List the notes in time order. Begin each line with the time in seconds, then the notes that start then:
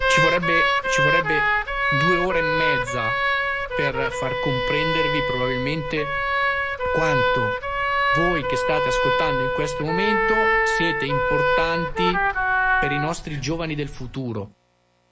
0.00 C5
0.41 C#5
0.83 C5
1.24 G#4
1.66 C#5
2.29 B4
2.86 C#5
3.69 B4
3.93 A#4
4.09 B4
5.96 C#5
6.78 B4
7.61 C#5
8.42 B4
9.86 A4
11.08 B4
11.95 A4
12.12 G4
12.33 F#4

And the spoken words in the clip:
ci, vorrebbe, ci vorrebbe due ore e mezza per far comprendervi probabilmente quanto voi che state ascoltando in questo momento siete importanti per i nostri giovani del futuro,